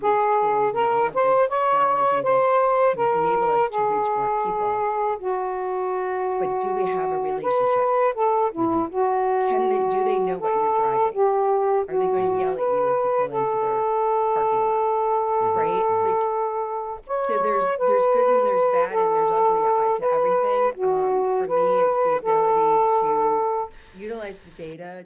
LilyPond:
\new Staff \with { instrumentName = "saxophone" } { \time 4/4 \tempo 4 = 81 gis'4 ais'8 c''8 cis''4 c''4 | ais'4 gis'2 fis'4~ | fis'2 b'4 a'8 e'8 | fis'2 a'4 g'4 |
fis'4 b'4 a'2~ | a'2. cis''4 | b'4. a'4. b'4 | fis'4 b'4 a'2 | }